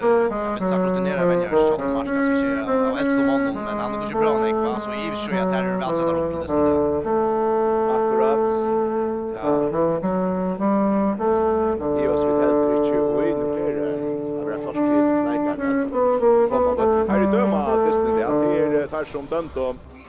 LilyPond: \new Staff \with { instrumentName = "bassoon" } { \time 4/4 \tempo 4 = 102 ais8 gis8 fis4 f8 dis8 cis8 cis'8~ | cis'8 c'8 cis'4 gis4 a4 | gis4 fis4 e4 d4 | a1 |
d8 e8 fis4 g4 a4 | d1~ | d4 d'4. cis'8 b8 ais8 | b8 a8 g4 a4 d4 | }